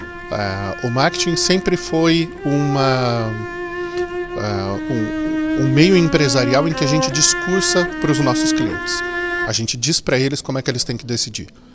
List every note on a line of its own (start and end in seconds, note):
0.00 2.36 F4
2.37 3.16 G4
3.16 4.73 F4
4.73 5.91 D#4
5.92 6.71 C#4
6.72 7.11 C4
7.11 7.88 F4
7.88 8.67 D#4
8.71 9.48 F4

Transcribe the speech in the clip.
Uh, o marketing sempre foi uma, uh, um, um, meio empresarial em que a gente discursa para os nossos clientes. A gente diz para eles como é que eles têm que decidir.